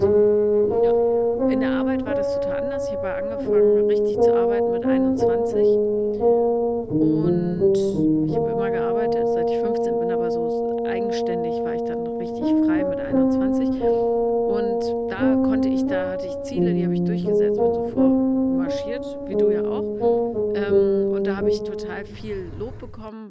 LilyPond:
\new Staff \with { instrumentName = "tuba" } { \time 4/4 \tempo 4 = 87 gis4 ais4 c'4 cis'4~ | cis'4 gis4 ais4 c'8 ais8 | gis4 ais4 dis8 f8 g8 dis8 | ais1~ |
ais2 dis'8 cis'8 c'4 | ais2 c'4 cis'4 | f4 gis8 ais8 c'4 cis'4 | gis4 ais8 gis8 g4 gis4 | }